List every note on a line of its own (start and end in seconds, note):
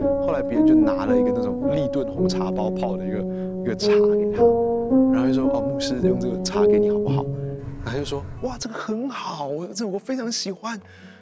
0.00 0.55 C#4
0.55 0.81 D#4
0.81 1.07 C#4
1.07 1.61 B3
1.61 2.16 C#4
2.17 3.81 F#3
3.81 4.35 G#3
4.37 4.89 A#3
4.89 5.43 C4
5.43 5.97 C#4
6.01 6.53 F#3
6.53 7.06 G#3
7.06 7.61 C#3